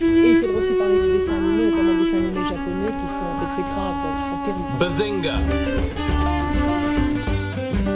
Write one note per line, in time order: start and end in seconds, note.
0.01 0.43 E4
0.43 1.27 F#4
1.27 2.33 E4
2.35 2.54 D4
2.54 5.95 C#4
5.97 7.23 D4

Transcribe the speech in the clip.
Et il faudra aussi parler des dessins animés, notamment des dessins animés japonais qui sont exécrables, quoi, qui sont terribles. Bazenga